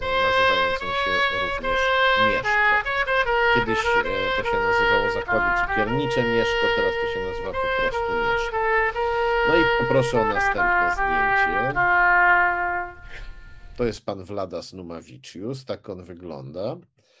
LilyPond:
\new Staff \with { instrumentName = "oboe" } { \time 4/4 \tempo 4 = 148 c''2 cis''2 | c''2 gis'4 cis''8 c''8 | ais'4 a'8 ais'8 c''4 ais'4~ | ais'4 f'4 g'8 ais'4.~ |
ais'2~ ais'8 c''4 ais'8~ | ais'4 a'4 ais'2~ | ais'4 a'8 g'8 f'4 g'4~ | g'4 f'2. | }